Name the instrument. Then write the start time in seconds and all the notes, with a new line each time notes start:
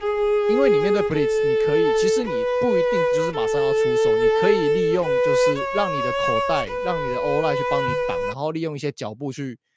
violin
0.00 G#4
1.13 A4
2.25 B4
3.33 A4
5.03 B4
5.55 C#5
6.67 B4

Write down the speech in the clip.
因为你面对 blitz，你可以其实你不一定就是马上要出手，你可以利用就是让你的口袋，让你的 O-line 去帮你挡，然后利用一些脚步去